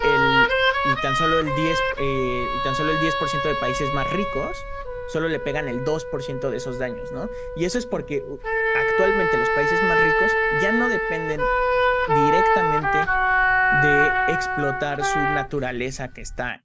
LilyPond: \new Staff \with { instrumentName = "oboe" } { \time 4/4 \tempo 4 = 124 ais'4 c''8 cis''8 dis''4 c''4 | cis''1~ | cis''2 b'2~ | b'1~ |
b'4. a'2~ a'8~ | a'2.~ a'8 b'8~ | b'4 a'4. g'8 fis'4~ | fis'2. g'4 | }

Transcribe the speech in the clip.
el, y tan solo el 10%, eh, y tan solo el 10 de países más ricos solo le pegan el 2% de esos daños, ¿no? Y eso es porque actualmente los países más ricos ya no dependen directamente de explotar su naturaleza que está